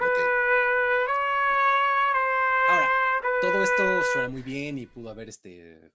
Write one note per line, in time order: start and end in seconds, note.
0.00 1.07 B4
1.07 2.13 C#5
2.13 3.20 C5
3.23 4.30 B4